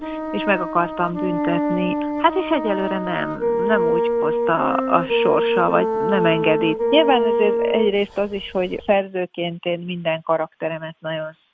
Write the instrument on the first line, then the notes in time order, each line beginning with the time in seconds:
bassoon
0.00 D#4
1.13 D4
2.25 D#4
3.39 A#3
4.55 C4
5.08 A#3
5.66 A3
6.77 A#3